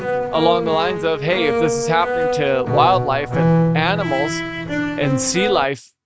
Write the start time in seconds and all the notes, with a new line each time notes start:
0.00 B3
0.33 A#3
0.66 G#3
1.34 A#3
2.01 B3
2.67 B2
3.33 E3
4.01 E4
4.68 D4
5.01 C4
5.34 B3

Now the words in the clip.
along the lines of, hey, if this is happening to wildlife and animals and sea life